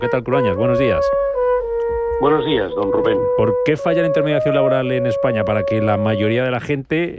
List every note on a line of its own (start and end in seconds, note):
0.00 0.24 A#4
0.29 0.55 B4
0.55 1.33 C#5
1.33 1.59 B4
1.59 2.67 A#4
2.68 3.75 B4
3.75 4.28 C#5
4.28 4.81 D#5
4.82 6.42 C#5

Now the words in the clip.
¿Qué tal, Cruañas? Buenos días. Buenos días, don Rubén. ¿Por qué falla la intermediación laboral en España para que la mayoría de la gente